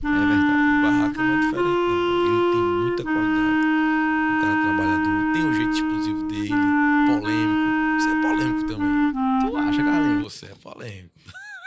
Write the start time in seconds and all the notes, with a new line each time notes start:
0.02 D4
1.14 D#4
1.54 F4
3.02 D#4
6.47 D4
7.20 D#4
8.75 D4
9.11 C4
9.50 D4